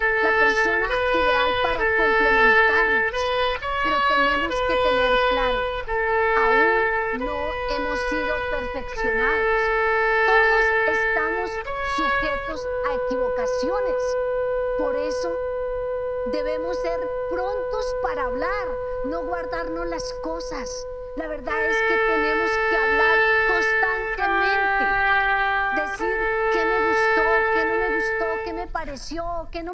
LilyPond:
\new Staff \with { instrumentName = "oboe" } { \time 4/4 \tempo 4 = 67 a'4 b'4 a'4. b'8 | cis''4 b'4. a'4. | b'2 a'2~ | a'4 cis''4 b'2~ |
b'1~ | b'1 | a'2. g'4~ | g'4 a'2. | }